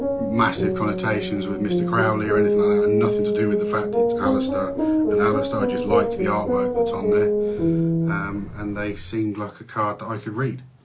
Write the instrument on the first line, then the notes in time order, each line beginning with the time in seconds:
tuba
0.00 C#4
0.58 F#3
1.68 F3
1.96 F#3
2.27 G#3
3.93 A#3
4.23 C4
4.48 C#4
4.78 D#4
5.05 G#3
5.32 C#4
5.59 B3
5.89 A#3
6.17 F#3
6.47 B3
6.73 A#3
7.01 G#3
7.58 E3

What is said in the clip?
massive connotations with Mr. Crowley or anything like that, and nothing to do with the fact it's Aleister and Aleister. I just liked the artwork that's on there, um, and they seemed like a card that I could read.